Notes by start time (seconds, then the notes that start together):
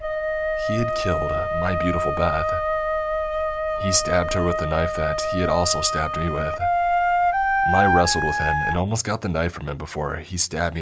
0.00 D#5
6.59 F5
7.32 G5
8.02 G#5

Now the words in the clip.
He had killed my beautiful Beth. He stabbed her with the knife that he had also stabbed me with. I wrestled with him and almost got the knife from him before he stabbed me